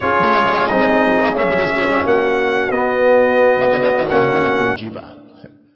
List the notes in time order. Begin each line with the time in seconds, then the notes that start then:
0.00 C#4 F4 G#4 C#5
0.67 C4 D#4 D#5
1.32 C#4 E5
2.04 A#3 F#4 F#5
2.71 B3 D#5
4.09 A#3 C#4 F#5